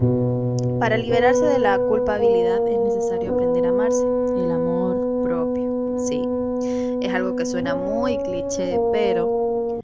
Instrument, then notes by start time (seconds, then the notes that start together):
tuba
0.00 B2
1.09 B3
2.18 A#3
3.28 B3
7.63 C#4
8.70 A#3